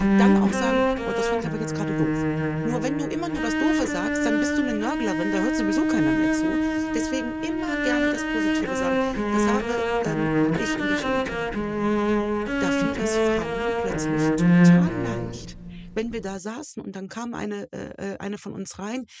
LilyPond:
\new Staff \with { instrumentName = "cello" } { \time 4/4 \tempo 4 = 125 g4 c'4 ais4 dis4~ | dis2. dis'4 | d'2 dis'2~ | dis'1 |
d'4 dis'4 c'4 gis4 | ais4 dis4 dis'8 d'8 c'8 ais8 | gis2 cis'4 a4 | ais4 dis4 f4 ais,4 | }